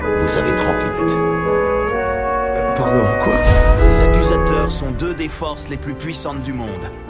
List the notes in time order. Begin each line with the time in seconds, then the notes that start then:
0.00 G#3 D#4 G#4 B4
0.48 F#3
0.96 E3 G#4 C#5
1.40 G#3 B4
1.90 A#3 F#4 C#5
2.83 B3 D#5
3.30 D#4 B4
3.77 E3 G#4 E5
4.24 C#5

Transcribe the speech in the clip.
Vous avez 30 minutes. Euh, pardon, quoi? Ces accusateurs sont deux des forces les plus puissantes du monde.